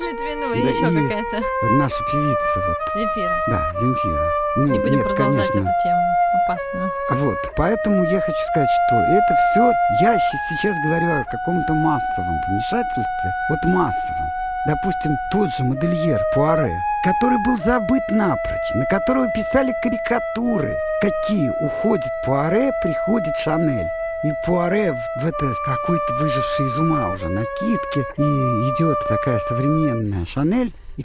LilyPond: \new Staff \with { instrumentName = "flute" } { \time 4/4 \tempo 4 = 64 ais'4. c''8 d''4 dis''4 | d''4 c''4 f''4 cis''4 | dis''4 f''2 gis''4 | fis''1~ |
fis''8. dis''4 gis''4 e''4~ e''16~ | e''4.~ e''16 dis''4 e''4~ e''16~ | e''2. d''4~ | d''4 cis''4 d''2 | }